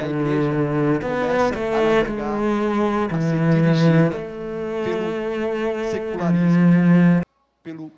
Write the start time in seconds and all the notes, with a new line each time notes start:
0.00 D3
1.01 B3
1.54 A3
2.05 G#3
3.10 E3
4.11 A3
6.19 F3